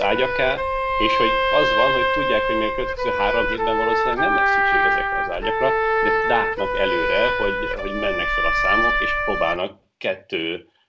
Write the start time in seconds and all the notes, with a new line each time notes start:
0.00 B4
0.56 C5
2.97 B4
3.58 A4
4.16 G4
5.41 A4
6.57 B4
7.77 D5